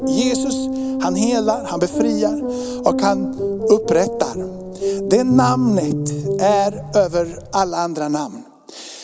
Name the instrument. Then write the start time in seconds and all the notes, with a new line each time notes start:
tuba
0.00 C4
1.43 C#4
1.92 D4
2.40 B3
2.88 C4
3.37 G3
3.59 A3
3.84 A#3
4.34 F#3
4.79 G3
5.29 C3
5.77 D3
6.23 G3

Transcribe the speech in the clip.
Jesus, han helar, han befriar och han upprättar. Det namnet är över alla andra namn.